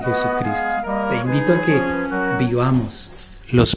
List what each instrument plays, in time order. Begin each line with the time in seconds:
0.00 bassoon B3, clarinet B3, oboe F#4, flute D#5
0.42 bassoon G#3, oboe G#4, flute F5
0.82 bassoon G3, clarinet A#3, oboe A#4, flute D#5
1.07 flute C#5
1.21 bassoon G#3, clarinet D#4, oboe G#4, flute B4
1.45 bassoon F#3
1.67 bassoon F3, clarinet C#4, flute C#5
1.90 flute B4
2.08 bassoon F#3, oboe F#4, flute A#4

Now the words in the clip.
Jesucristo, te invito a que vivamos los